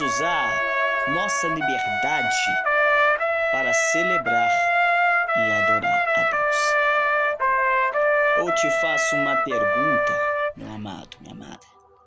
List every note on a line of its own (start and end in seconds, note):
0.00 1.58 C#5
1.60 2.64 F#5
2.64 3.17 D5
3.19 4.24 E5
4.25 5.27 F5
5.27 5.80 E5
5.82 6.06 F5
6.06 6.32 E5
6.32 7.37 D5
7.40 7.92 C5
7.93 8.45 D5
8.46 9.50 E5
9.50 10.55 D5